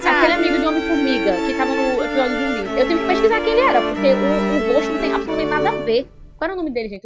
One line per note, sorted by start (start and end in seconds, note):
0.00 0.67 D4
0.00 0.65 F4
0.00 0.33 B4
0.00 0.65 F5
0.34 2.96 A4
0.65 1.98 C#4
0.65 1.97 E4
0.65 1.31 G5
1.31 1.97 A5
1.97 2.62 D4
1.97 2.65 D4
1.97 2.64 F5
2.65 3.31 A3
2.65 3.29 C#4
2.65 3.31 E5
2.96 3.29 G4
3.29 3.62 A#3
3.29 4.61 D4
3.29 3.95 F4
3.29 3.94 D5
3.62 3.95 A3
3.94 4.59 G3
3.94 4.59 A#4
3.94 5.26 E5
4.59 5.25 A3
4.59 5.26 C#4
4.59 4.91 A4
4.97 5.27 G4
5.26 5.96 D3
5.26 5.92 A3
5.26 5.93 F#4
5.26 5.93 D5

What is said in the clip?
sabe? Aquele amigo de Homem-Formiga, que tava no episódio zumbi. Eu tive que pesquisar quem ele era, porque o, o rosto não tem absolutamente nada a ver. Qual era o nome dele, gente?